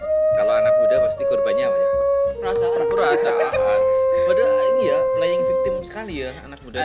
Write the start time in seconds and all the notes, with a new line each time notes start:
0.00 D#5
1.17 C#5
2.35 A#4
3.52 C5